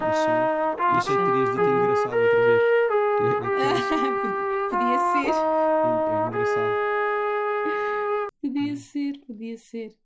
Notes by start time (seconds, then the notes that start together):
0.00 D#4
0.78 F4
1.06 G4
1.56 G#4
2.11 A#4
2.89 G#4
3.43 G4
4.71 F4
5.26 D#4
6.32 G#4